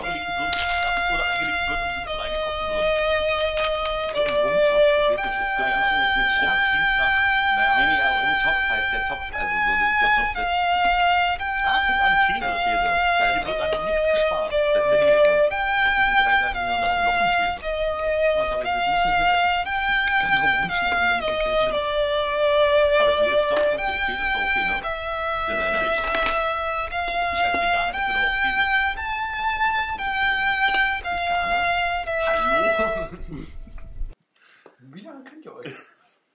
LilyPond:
\new Staff \with { instrumentName = "violin" } { \time 4/4 \tempo 4 = 58 f''2 dis''2 | d''4 g''2.~ | g''4 gis''4 f''4 g''4 | f''4 dis''4 d''4 g''4 |
f''4 dis''4 f''4 g''4 | f''8 dis''8 d''2 g''4 | e''2 f''4 g''4 | a''4 g''4 f''4 e''4 | }